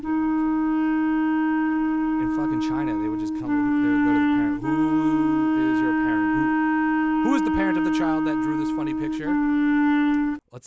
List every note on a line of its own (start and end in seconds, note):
0.00 3.44 D#4
3.44 4.59 D4
4.59 9.20 D#4
9.21 10.36 D4